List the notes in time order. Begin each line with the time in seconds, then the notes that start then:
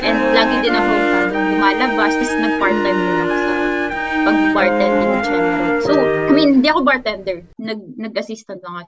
0.00 C4 D#4 C5 G#5
0.65 D4 F4 A#4 F5
1.29 D#4 G5
2.27 G#5
2.60 D4 F4 A#5
3.28 G#5
3.89 D#4 G5
4.56 G#3 C5 F5
4.87 D4
5.04 C4
5.21 A#3 D4 A#4
5.84 D#3 G4 D#5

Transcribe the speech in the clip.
And true, lagi din F&B dun. lumalabas. Tapos nag-part-time din Mm-mm. ako sa pag-bartending in Chemerot. So, I mean, hindi ako bartender. Nag, nag-assistant lang ako.